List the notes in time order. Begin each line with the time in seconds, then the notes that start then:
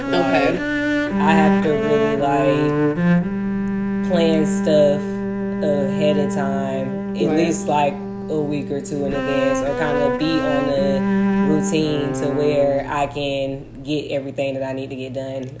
0.00 C#4
0.57 D4
1.10 G3
1.64 A3
2.18 D3
2.96 F3
3.21 G3
9.13 C4
9.67 B3
10.20 C4
10.77 G3
11.81 C3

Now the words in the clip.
Like, okay, I have to really like plan stuff ahead of time, at right. least like a week or two in advance, or kind of be on a routine to where I can get everything that I need to get done.